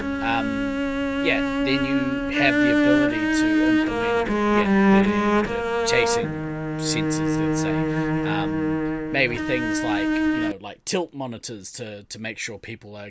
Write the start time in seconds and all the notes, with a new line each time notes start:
0.00 C#4
2.33 D4
3.10 D#4
3.87 A#3
4.28 G#3
4.65 G3
5.05 G#3
5.45 A#3
6.22 D#3
9.35 D#4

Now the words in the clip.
um, yeah, then you have the ability to implement yeah the the chasing sensors. Let's say um, maybe things like you know like tilt monitors to to make sure people are